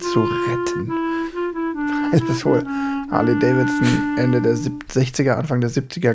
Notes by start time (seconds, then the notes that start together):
0.00 F4
0.85 E4
1.32 F4
1.52 E4
1.73 D4
2.17 E4
2.42 D4
2.62 C#4
3.07 D4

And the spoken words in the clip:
zu retten. Weil das wohl Harley Davidson Ende der 60er, Anfang der 70er